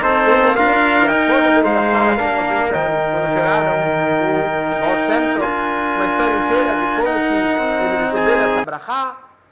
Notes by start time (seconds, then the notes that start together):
0.00 C4 D#4 A4 C5
0.55 D4 F4 A#4 F5
1.07 D#4 G5
1.63 G#3 C5 F5
2.16 A#3 D4 A#4
2.70 D#3 D#4 G5
4.71 D#4
5.40 D4 F4 G#5
7.04 D#4 F#5
7.57 C4
8.12 G#4 G#5